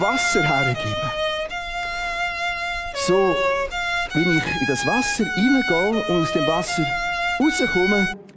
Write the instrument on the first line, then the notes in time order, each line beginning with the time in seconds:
violin
0.00 F5
0.74 D#5
1.49 F5
2.94 C#5
3.71 F5
4.10 F#5
4.45 G#5
5.19 F#5
5.92 D#5
6.67 F5
7.40 F#5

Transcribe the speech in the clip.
Wasser hergebe. So, wenn ich in das Wasser hineingehe und aus dem Wasser rauskomme,